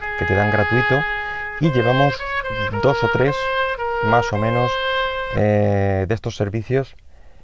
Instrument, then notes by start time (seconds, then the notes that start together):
oboe
0.00 G#4
1.63 C5
2.18 C#5
2.43 C5
2.72 A#4
3.26 C5
3.77 A#4
4.34 C5